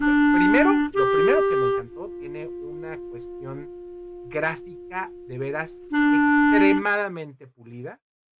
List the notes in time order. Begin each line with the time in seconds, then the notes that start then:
0.00 D4
0.93 G4
1.82 F4
5.90 D4